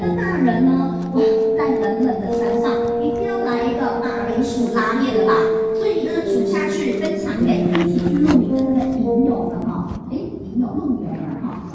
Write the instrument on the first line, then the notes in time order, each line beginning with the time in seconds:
tuba
0.00 F3
1.13 A3
2.25 A#3
5.10 A3
6.23 G3
7.39 F3
8.48 C4
9.04 A#3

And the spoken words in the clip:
那大人呢？哇，在冷冷的山上，一定要来一个马铃薯拉面的吧？所以你这个，煮下去分享给一起去露营的这个营友们哈，哎，营友露营了哈。